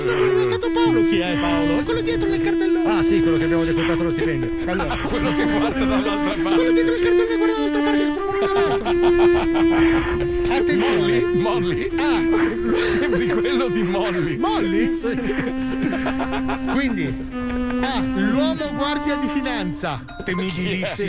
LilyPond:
\new Staff \with { instrumentName = "viola" } { \time 4/4 \tempo 4 = 97 fis'4 e'4 d'4 e'4~ | e'1~ | e'16 d'4 c'8 d'8 e'4 f'8 e'16~ | e'16 d'4 g'4 f'4 e'8.~ |
e'16 f'2. e'8.~ | e'16 f'2. e'8.~ | e'16 c'2.~ c'8. | b4 c'4 d'2 | }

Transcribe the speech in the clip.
stato, è stato Paolo. Chi è Paolo? È quello dietro nel cartellone. Ah, sì, quello che abbiamo decontato lo stipendio. Allora, quello che guarda dall'altra parte. quello dietro il cartellone guarda dall'altra parte sproporzionato. Attenzione. Molly? Molly? Ah. Sem- sembri quello di Molly. Molly? Quindi A. L'uomo guardia di finanza. Temibilissimo.